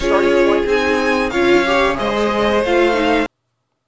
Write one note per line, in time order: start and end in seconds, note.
0.00 0.62 C#4
0.00 0.67 F4
0.00 1.31 G#4
0.00 0.66 C#5
0.66 1.31 C4
0.66 1.32 D#4
0.66 1.29 G#5
1.29 1.98 C#4
1.29 1.65 F4
1.29 1.97 C#5
1.29 1.95 F5
1.66 1.95 G4
1.95 2.63 G#3
1.95 2.61 G#4
1.95 3.26 C5
1.95 2.64 D#5
2.63 3.26 A3
2.63 2.93 F4
2.63 3.26 F5
2.93 3.26 D#4